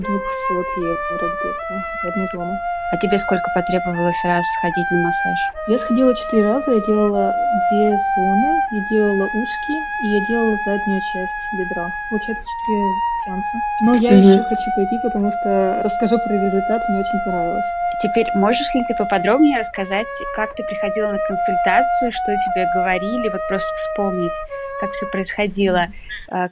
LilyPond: \new Staff \with { instrumentName = "flute" } { \time 4/4 \tempo 4 = 76 c''4 d''4 e''4 f''4~ | f''4 a''4 g''4 dis''4~ | dis''4 f''4 g''4 gis''4~ | gis''2.~ gis''8. ais''16~ |
ais''8. gis''4 fis''4. f''8.~ | f''1~ | f''4 cis''4 dis''4 f''4 | fis''8 f''8 dis''2 cis''4 | }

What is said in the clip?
200 евро где-то за одну зону. А тебе сколько потребовалось раз сходить на массаж? Я сходила четыре раза, я делала две зоны, я делала ушки и я делала заднюю часть бедра. Получается четыре сеанса. Но я mm еще хочу пойти, потому что расскажу про результат, мне очень понравилось. Теперь можешь ли ты поподробнее рассказать, как ты приходила на консультацию, что тебе говорили, вот просто вспомнить, как все происходило, mm